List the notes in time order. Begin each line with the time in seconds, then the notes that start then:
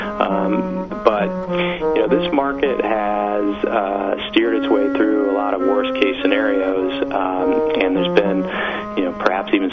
0.00 G#3
0.28 F#3
0.89 G#3
1.18 F#3
1.46 F3
1.79 D#3
2.06 F3
2.34 C#3
2.63 G#3
4.39 C#4
5.57 C4
6.18 C#4
6.75 C#3
7.37 D#3
7.94 F3
8.23 F#3
8.51 G#3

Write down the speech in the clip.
Um, but you know, this market has uh, steered its way through a lot of worst case scenarios, um, and there's been, you know, perhaps even